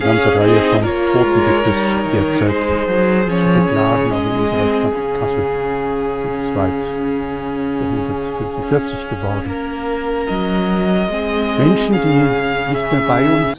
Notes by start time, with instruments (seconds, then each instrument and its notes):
0.00 viola C#4, cello C#4, violin G#4 F5
0.41 cello C4, viola D#4, violin D#5
0.81 cello A#3, viola F4, violin A#4 C#5
1.24 cello G#3
1.62 cello G3, viola D#4
2.05 cello D#3
2.47 cello G#3, violin G#4 C5
2.87 cello F#3
3.26 cello F3, viola C#4, violin C#5
3.68 cello C#3
4.09 cello G#3, violin D#5
4.51 viola C4
4.92 cello C#3, viola C#4, violin F5
8.62 cello C#4
9.45 cello A#3, violin A#4
10.27 cello F#3, violin D#5
11.07 cello G#3, viola C4, violin G#4
11.92 cello C#3, viola C#4, violin F5
12.74 violin E5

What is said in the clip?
ganze Reihe von Toten gibt es derzeit zu beklagen. Auch in unserer Stadt Kassel sind es weit über 145 geworden. Menschen, die nicht mehr bei uns